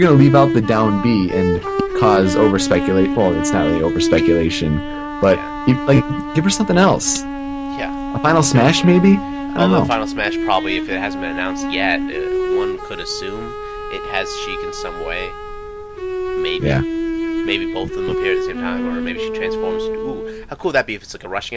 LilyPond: \new Staff \with { instrumentName = "viola" } { \time 4/4 \tempo 4 = 94 e'4 d'4 a'8 g'8 fis'8 d'8 | cis'4 d'4 e'4 d'4~ | d'2. cis'4~ | cis'1 |
e'8 dis'8 cis'2 fis'4 | gis'1~ | gis'4 fis'4 e'2 | fis'4 b4 a2 | }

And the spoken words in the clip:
going to leave out the down B and cause over speculate, well, it's not really over speculation, but Yeah. like give her something else. yeah. A final smash, maybe. I don't Although know. Final Smash probably, if it hasn't been announced yet, uh, one could assume it has Sheik in some way. Maybe. Yeah. Maybe both of them appear at the same time, or maybe she transforms. Ooh, how cool would that be if it's like a rushing